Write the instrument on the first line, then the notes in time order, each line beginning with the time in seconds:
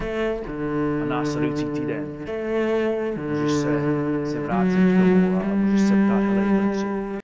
cello
0.00 A3
0.47 D3
2.26 A3
3.16 D3
4.50 F#3
5.42 G3